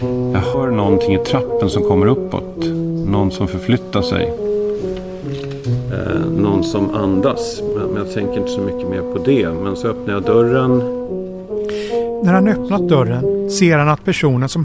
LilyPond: \new Staff \with { instrumentName = "tuba" } { \time 4/4 \tempo 4 = 141 b,4 b4 ais4 b8 ais8 | gis4 fis4 e4~ e16 fis8.~ | fis4~ fis16 b8 ais8 gis4 fis8.~ | fis16 cis4 b,4 e4 e'8 dis'16~ |
dis'16 cis'8 b8 ais8 gis8 fis4 b8.~ | b1 | ais4 b4 fis4 gis4 | ais4 b4 f4 g4 | }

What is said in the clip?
Jag hör någonting i trappen som kommer uppåt. Någon som förflyttar sig. Eh, någon som andas. Men, jag tänker inte så mycket mer på det. Men så öppnar jag dörren. När han öppnat dörren ser han att personen som